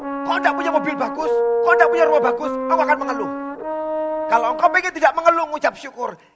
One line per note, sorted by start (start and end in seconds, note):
0.00 1.20 C#4
1.21 2.39 A#3
2.39 2.98 C4
2.98 3.58 C#4
3.59 4.79 D#4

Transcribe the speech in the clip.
Kau tidak punya mobil bagus, kau tidak punya rumah bagus, engkau akan mengeluh. Kalau engkau pengen tidak mengeluh, mengucap syukur.